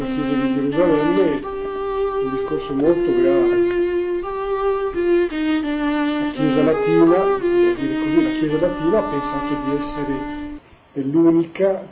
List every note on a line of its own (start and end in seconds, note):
0.00 0.69 C4
0.71 1.41 D4
1.42 2.83 G4
2.83 4.23 F4
4.23 4.93 G4
4.94 5.29 F4
5.30 5.63 D#4
5.63 6.33 D4
6.35 6.71 C4
6.72 7.07 G#4
7.07 7.41 G4
7.41 7.76 F4
7.76 8.47 D#4
8.49 10.59 D4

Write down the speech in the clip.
la Chiesa di Gerusalemme un discorso molto grave la Chiesa latina, dire così, la Chiesa latina ha pensato di essere l'unica